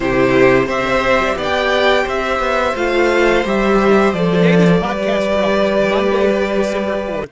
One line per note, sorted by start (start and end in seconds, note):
0.00 0.68 C3
0.00 0.68 E4
0.00 0.66 G4
0.00 0.68 C5
0.66 1.35 C4
0.66 2.75 G4
0.66 1.34 C5
0.66 1.38 E5
1.35 2.04 B3
1.35 2.03 D5
1.42 2.08 G5
2.03 2.39 C4
2.03 4.79 C5
2.03 2.75 E5
2.39 2.73 B3
2.75 3.44 A3
2.75 3.44 F4
2.75 3.44 F5
3.44 4.13 G3
3.44 4.14 G4
3.44 4.13 E5
4.13 4.81 F3
4.13 4.84 A4
4.13 7.23 D5
4.81 7.23 G3
4.81 7.24 G4
4.81 7.24 B4